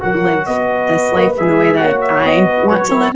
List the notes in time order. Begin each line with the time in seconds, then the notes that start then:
0.00 F#3 F#4 A#4 F#5
0.46 B3 B4 D#5
1.15 A#3
1.36 G#3 G#4 E5
1.77 A#3 F#4 C#5 F#5
2.01 E5
2.23 B3 D#5
2.46 B4
2.68 F#3 C#5
2.89 E4 A#4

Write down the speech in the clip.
live this life in the way that I want to live